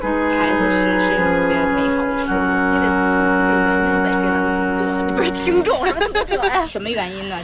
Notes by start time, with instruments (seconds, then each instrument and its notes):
0.00 bassoon G#3, clarinet D#4, oboe G#4, flute B4
0.58 bassoon F#3
1.16 bassoon F3, clarinet C#4
1.70 bassoon C#3
2.26 bassoon F#3, oboe F#4, flute A#4